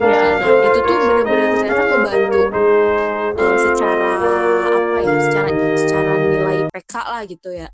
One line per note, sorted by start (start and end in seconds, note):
0.00 0.42 A#3
0.00 0.42 D4
0.00 0.42 A#4
0.00 0.82 F5
0.42 0.84 A3
0.42 0.62 C4
0.42 0.85 C5
0.64 1.24 F4
0.82 1.26 A#3
0.82 1.26 A#4
0.82 1.24 C#5
1.24 1.69 C4
1.24 1.66 D#4
1.24 2.09 G#4
1.24 1.67 D#5
1.68 1.89 C#4
1.68 2.10 C#4
1.68 2.10 F5
1.89 2.09 C4
2.09 2.52 G3
2.09 2.50 A#3
2.09 2.50 A#4
2.09 2.30 D#5
2.30 2.51 C#5
2.50 3.35 G#3
2.50 3.34 D#4
2.50 3.34 G#4
2.50 3.36 C5
3.35 4.18 A3
3.35 4.18 C4
3.35 5.45 F4
3.35 3.79 F5
3.79 4.21 D#5
4.18 6.70 A#3
4.18 5.03 A#3
4.18 5.06 D5
5.03 5.45 D3
5.03 5.48 F5
5.45 6.70 D#3
5.45 6.70 G4
5.45 6.70 D#5